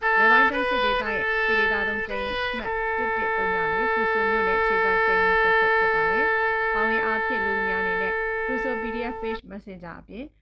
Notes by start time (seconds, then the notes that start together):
0.01 A4
0.52 B4
1.04 A4
2.09 B4
2.63 A4